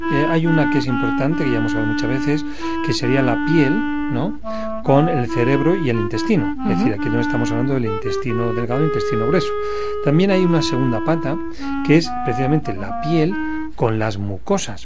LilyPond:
\new Staff \with { instrumentName = "clarinet" } { \time 4/4 \tempo 4 = 140 e'4 d'4 cis'4 d'4~ | d'2 e'4 d'4~ | d'2~ d'16 a4 b8.~ | b16 e'4. f'8 e'8 d'8 c'8.~ |
c'16 d'2 a'8 g'8 fis'8.~ | fis'16 gis'2.~ gis'8. | e'2. cis'4 | b4. ais16 gis16 ais4 dis'4 | }